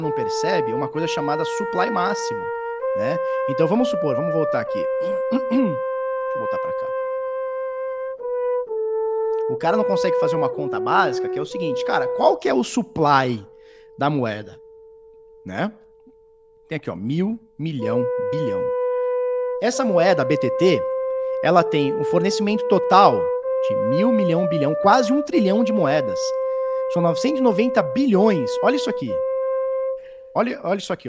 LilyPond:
\new Staff \with { instrumentName = "horn" } { \time 4/4 \tempo 4 = 64 a'4 ais'2 c''4 | d''4 c''2.~ | c''8. b'8 a'4 b'4 fis'8.~ | fis'16 b'4 a'2~ a'8.~ |
a'2. b'4~ | b'4 c''2 a'4 | b'4 c''4 d''4 c''4~ | c''2 b'4 c''4 | }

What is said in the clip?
não percebe uma coisa chamada supply máximo, né? Então vamos supor, vamos voltar aqui. Deixa eu voltar para cá. O cara não consegue fazer uma conta básica, que é o seguinte, cara, qual que é o supply da moeda, né? Tem aqui, ó, mil, milhão, bilhão. Essa moeda, a BTT, ela tem um fornecimento total de mil, milhão, bilhão, quase um trilhão de moedas. São 990 bilhões. Olha isso aqui. Olha, olha isso aqui,